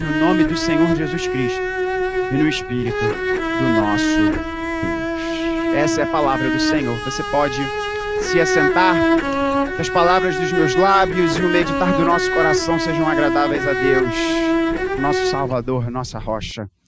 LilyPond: \new Staff \with { instrumentName = "cello" } { \time 4/4 \tempo 4 = 124 dis'4 e'4 fis'2~ | fis'2 gis'8 fis'8 e'4 | dis'4 e'2.~ | e'4 dis'4 gis'2~ |
gis'4 fis'4 e'4 cis'4 | fis'2. e'8 dis'8 | cis'4 fis'4 e'2 | fis'4 e'4. fis'16 g'16 fis'4 | }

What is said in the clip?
no nome do Senhor Jesus Cristo e no Espírito do nosso Deus. Essa é a palavra do Senhor. Você pode se assentar, que as palavras dos meus lábios e o meditar do nosso coração sejam agradáveis a Deus, nosso Salvador, nossa rocha,